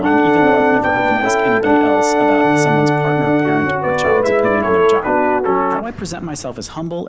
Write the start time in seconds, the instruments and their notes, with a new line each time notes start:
0.00 tuba D4, trombone D4, horn A4, trumpet F#5
0.40 tuba C4
0.82 tuba B3, horn B4, trumpet G5
1.19 tuba C#4, trombone E4, horn A4
1.62 tuba D4, trombone D4, trumpet F#5
2.43 tuba D3
3.23 tuba D4
3.44 trombone F#4
3.65 tuba C#4
3.81 tuba B3, horn B4, trumpet D5
4.04 tuba A3
4.22 tuba G#3, trombone E4, trumpet E5
4.43 trumpet D5
4.62 tuba A3, horn A4, trumpet C#5
5.03 tuba B3, trombone D4, horn F#4, trumpet B4
5.44 tuba F#3, trombone C#4, trumpet A4